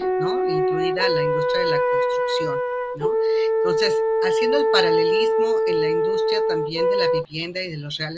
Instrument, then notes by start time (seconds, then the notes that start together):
horn
0.00 F#4
0.98 B4
3.00 A4
6.74 B4